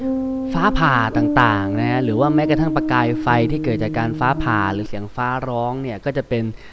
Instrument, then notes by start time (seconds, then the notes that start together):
tuba
0.00 C4
1.12 D4
2.16 D#4
3.26 D#3
4.33 D#4